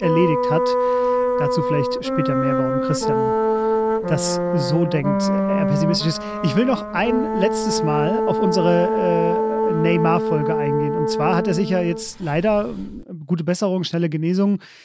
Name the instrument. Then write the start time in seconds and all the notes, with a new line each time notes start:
bassoon
0.00 B3
2.02 C4
3.00 A3
4.01 F3
5.01 G3
5.98 G#3
7.02 A3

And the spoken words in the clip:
erledigt hat. Dazu vielleicht später mehr, warum Christian das so denkt, er pessimistisch ist. Ich will noch ein letztes Mal auf unsere äh, Neymar-Folge eingehen. Und zwar hat er sich ja jetzt leider, gute Besserung, schnelle Genesung,